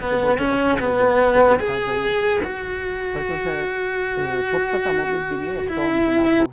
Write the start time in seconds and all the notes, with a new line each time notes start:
0.00 B3
0.38 C#4
0.79 B3
1.59 G#4
2.43 F#4
5.68 E4